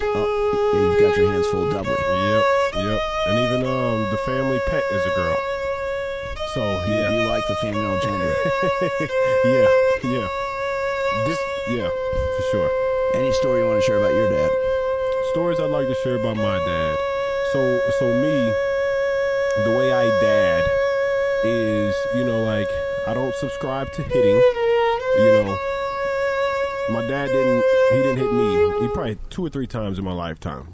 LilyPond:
\new Staff \with { instrumentName = "violin" } { \time 4/4 \tempo 4 = 66 gis'2 cis''4 dis''4 | cis''2. dis''4~ | dis''8 cis''4. c''4 cis''4~ | cis''4 c''2.~ |
c''2 cis''2~ | cis''1~ | cis''2~ cis''8 b'8 ais'8 c''8 | cis''2 c''4 gis'4 | }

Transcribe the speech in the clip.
Oh, you've got your hands full doubly. Yep, yep. And even um, the family pet is a girl. So you, yeah, you like the female gender. yeah, yeah. This, yeah, for sure. Any story you want to share about your dad? Stories I'd like to share about my dad. So, so me, the way I dad is, you know, like I don't subscribe to hitting. You know, my dad didn't. He didn't hit me. He probably two or three times in my lifetime.